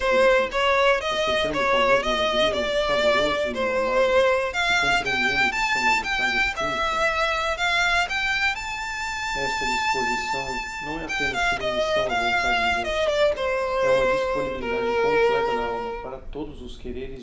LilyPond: \new Staff \with { instrumentName = "violin" } { \time 4/4 \tempo 4 = 119 c''4 cis''4 dis''4 cis''4 | dis''4 d''2 c''4~ | c''4 f''4 g''4 a''4 | g''4 e''2 f''4 |
g''4 a''2.~ | a''2 g''8 f''8 dis''4 | f''4. dis''8 d''8 c''4.~ | c''4 ais'2. | }